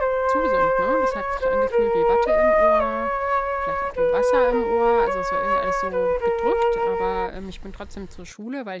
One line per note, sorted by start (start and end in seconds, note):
0.00 1.11 C5
1.11 1.39 C#5
1.41 1.69 C5
1.71 2.26 A#4
2.26 2.80 D#5
2.80 3.92 C#5
3.95 4.51 B4
4.51 5.06 A#4
5.06 5.91 C#5
5.91 6.19 B4
6.20 7.32 A#4